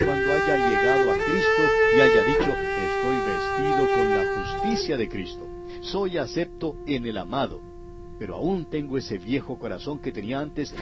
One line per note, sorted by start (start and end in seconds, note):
0.02 1.19 G4
1.19 2.39 A4
2.42 4.80 G4
4.80 10.80 F4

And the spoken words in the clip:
cuando haya llegado a Cristo y haya dicho, estoy vestido con la justicia de Cristo, soy acepto en el amado, pero aún tengo ese viejo corazón que tenía antes